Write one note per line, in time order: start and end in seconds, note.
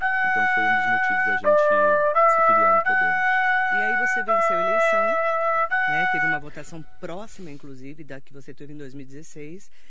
0.00 1.43 F#5
1.44 2.14 D5
2.14 2.84 E5
2.84 4.27 F#5
4.27 5.69 E5
5.69 6.41 F#5